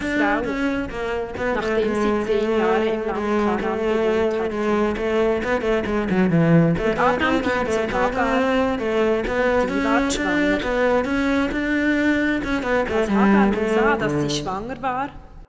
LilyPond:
\new Staff \with { instrumentName = "cello" } { \time 4/4 \tempo 4 = 133 d'4 cis'4 ais4 b8 a8 | gis4 a2 gis4 | a2 gis4 a4 | b8 a8 gis8 fis8 e4 a8 b8 |
c'8 b8 a8 b8 c'4. a8~ | a8 b4 cis'4 d'4 b8~ | b8 cis'4 d'2 cis'8 | b8 a8 g4 a4 d4 | }